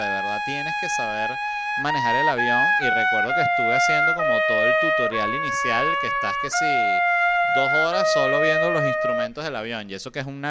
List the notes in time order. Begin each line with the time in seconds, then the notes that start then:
0.00 G#5
1.86 A#5
2.36 G#5
2.81 F#5
3.28 F5
4.18 D#5
5.12 C#5
6.51 F5
7.91 D#5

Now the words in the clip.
de verdad tienes que saber manejar el avión. Y recuerdo que estuve haciendo como todo el tutorial inicial, que estás que si dos horas solo viendo los instrumentos del avión. Y eso que es una